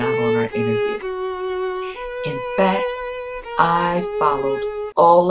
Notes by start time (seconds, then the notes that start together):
0.00 A4
0.51 G#4
1.01 F#4
1.94 B4
3.44 A#4
3.96 G#4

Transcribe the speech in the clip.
out on our interview. In fact, I followed all